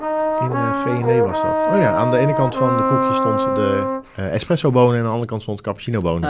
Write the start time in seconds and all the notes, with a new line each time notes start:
0.00 D#4
0.51 C#4
1.03 A#3
1.28 D#4
2.53 C4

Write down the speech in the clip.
in de V&D was dat. Oh ja, aan de ene kant van de koekje stond de eh, espresso bonen en aan de andere kant stond cappuccino bonen.